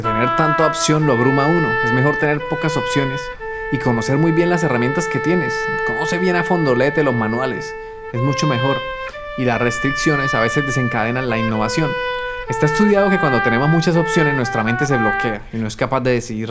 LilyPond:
\new Staff \with { instrumentName = "oboe" } { \time 4/4 \tempo 4 = 125 e'2 a'2~ | a'4 b'2 a'4~ | a'1~ | a'1~ |
a'4 c''2 d''4~ | d''2.~ d''8 c''8 | b'2 a'4 g'4~ | g'4 a'4 g'8 fis'8 g'4 | }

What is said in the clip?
tener tanta opción lo abruma uno. Es mejor tener pocas opciones y conocer muy bien las herramientas que tienes. Conoce bien a fondo, léete los manuales. Es mucho mejor. Y las restricciones a veces desencadenan la innovación. Está estudiado que cuando tenemos muchas opciones nuestra mente se bloquea y no es capaz de decidir